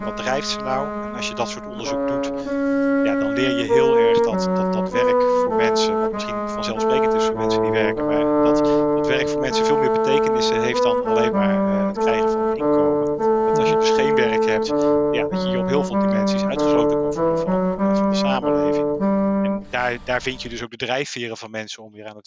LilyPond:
\new Staff \with { instrumentName = "bassoon" } { \time 4/4 \tempo 4 = 98 gis2. cis4 | cis'2 ais4 fis4 | b4 a4 gis4 a4 | a,4 d2~ d8 a8~ |
a4. b8 a8 g4 a8~ | a8 d4 a2~ a8 | d4 fis4 g4 d4 | e8 fis8 g4 d4 g4 | }